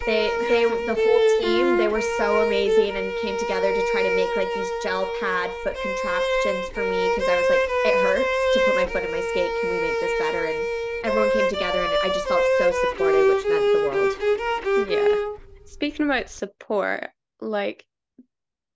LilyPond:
\new Staff \with { instrumentName = "violin" } { \time 4/4 \tempo 4 = 125 ais'2 a'4 f'4 | ais'4. a'8 ais'2~ | ais'1 | c''2 ais'4 c''4 |
b'4 c''4. ais'4.~ | ais'2. c''4 | d''4. c''4 b'8 g'4 | gis'4 g'8 gis'8 ais'8 g'8 gis'4 | }